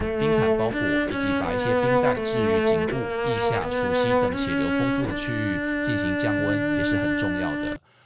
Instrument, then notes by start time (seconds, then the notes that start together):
cello
0.00 A3
0.72 D4
1.11 C#4
1.44 B3
2.15 A3
2.91 A#3
3.62 B3
4.32 C#4
5.10 D4